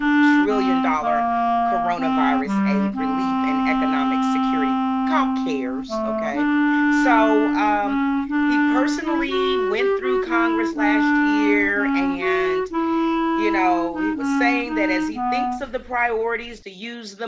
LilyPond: \new Staff \with { instrumentName = "clarinet" } { \time 4/4 \tempo 4 = 123 d'4 c'4 ais2 | c'4 g4 c'2~ | c'1 | a4 d'2. |
cis'4 d'4. e'8 fis'4 | g'8 fis'8 e'4 d'2 | cis'4 fis'4 e'2~ | e'8 dis'8 cis'4 dis'4 b4 | }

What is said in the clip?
trillion coronavirus aid relief and economic security called CARES. Okay. So um, he personally went through Congress last year and you know, he was saying that as he thinks of the priorities to use the